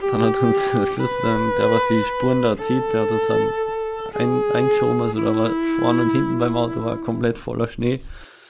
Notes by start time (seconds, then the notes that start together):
0.00 G4
0.98 B4
2.57 A4
4.12 G#4
5.15 E4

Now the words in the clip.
dann hat uns das Lustige dann, der was die Spuren da zieht, der hat uns dann ein, eingeschoben, also da war vorne und hinten beim Auto war komplett voller Schnee.